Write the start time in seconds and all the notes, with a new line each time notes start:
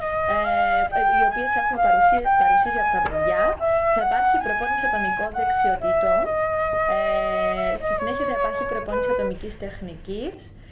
0.00 D#5
0.44 F5
0.91 G5
1.30 G#5
1.76 F5
2.24 G5
2.64 G#5
3.11 D#5
3.59 E5
4.00 F#5
4.40 G#5
5.33 F#5
5.80 E5
6.24 D#5
7.55 E5
7.80 D#5
7.98 C#5
8.90 B4